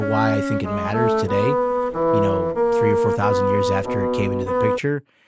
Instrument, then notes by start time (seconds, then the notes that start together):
bassoon
0.00 C#4
0.63 G#3
0.92 A3
1.27 B3
1.93 E3
2.54 A#3
3.19 B3
3.83 B2
4.45 B3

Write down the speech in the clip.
why I think it matters today. You know, three or four thousand years after it came into the picture